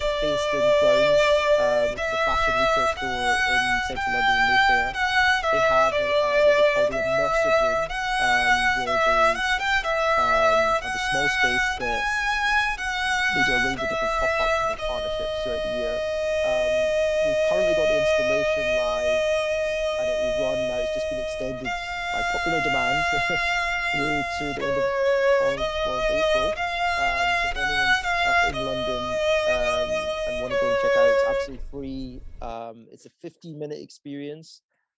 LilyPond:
\new Staff \with { instrumentName = "violin" } { \time 4/4 \tempo 4 = 61 d''2 e''4 fis''4 | g''4 fis''8 e''8 d''4 e''4 | fis''4 e''8 fis''16 g''16 e''4 fis''4 | gis''4 fis''4 e''4 dis''4~ |
dis''1~ | dis''2 f''2~ | f''4 cis''4 dis''4 f''4 | fis''8 f''8 dis''2 cis''4 | }